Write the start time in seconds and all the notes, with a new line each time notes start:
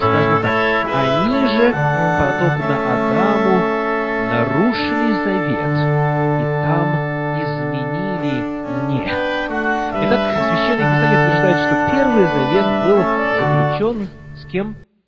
0.00 A2 C#4 E4 A4
0.41 A3 E4 A4 C#5
0.86 G#3 B4 E5
1.29 A3 A4 C#5
1.71 D3 D4 F#5
1.94 E3
2.17 F#3
2.39 D3
2.59 A3 C#4 E5
4.73 D4 F#5
5.60 D3
8.21 D4
8.63 C#4
9.05 B3 B4 G5
9.48 A3 F#4 F#5
9.91 G3 B4 E5
10.33 A3 C#4 A4
10.78 D3 D4 F#5
11.65 D4
11.88 C#4
12.07 B3 B4
12.28 A3
12.52 G3 E5
12.94 A3 C#4 A4
13.17 D5
13.38 D3 F#4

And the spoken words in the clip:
Сказано так. «Они же, подобно Адаму, нарушили завет, и там изменили мне». Итак, Священное Писание утверждает, что Первый Завет был заключен с кем?